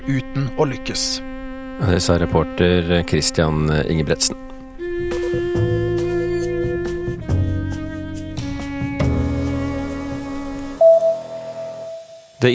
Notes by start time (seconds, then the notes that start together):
0.00 C4
4.78 F4
7.19 D#4
8.39 C#4